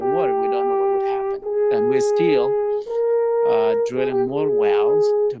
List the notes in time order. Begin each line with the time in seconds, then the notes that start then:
0.00 G4
1.42 G#4
2.86 A#4
3.94 G#4
4.10 G4
4.28 G#4